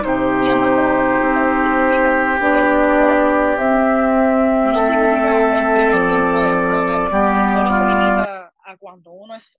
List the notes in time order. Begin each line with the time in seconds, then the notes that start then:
0.00 C3 D#4 G4 C5
1.21 C4
2.40 B3 D4 D5
3.56 C4 E5
4.74 A3 A4
5.91 F3 D5
7.09 G3 B3 G4
7.69 F4